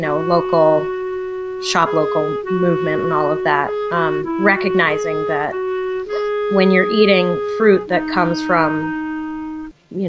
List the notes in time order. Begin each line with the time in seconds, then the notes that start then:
0.01 F#4
1.82 G#4
2.43 F#4
3.64 G#4
3.93 F#4
4.23 E4
4.52 F#4
4.85 G#4
5.48 F#4
6.05 G#4
7.87 D#4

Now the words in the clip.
know local shop local movement and all of that. Um, recognizing that when you're eating fruit that comes from you